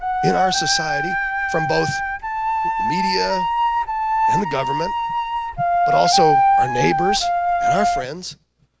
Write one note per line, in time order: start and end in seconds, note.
0.00 0.53 F#5
0.53 2.20 G5
2.21 3.28 A5
3.28 3.84 A#5
3.86 4.42 A5
4.42 5.54 A#5
5.56 6.11 F5
6.11 6.63 G5
6.63 6.90 G#5
6.90 7.18 G5
7.20 8.03 F5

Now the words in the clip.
in our society from both the media and the government, but also our neighbors and our friends